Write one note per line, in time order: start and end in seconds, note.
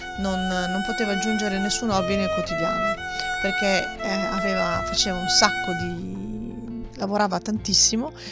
0.00 1.96 F#5
1.96 2.46 D#5
2.48 2.96 E5
2.96 3.96 F#5
3.98 4.98 E5
4.99 5.99 F#5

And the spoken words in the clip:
non, non poteva aggiungere nessun hobby nel quotidiano perché eh, aveva, faceva un sacco di lavorava tantissimo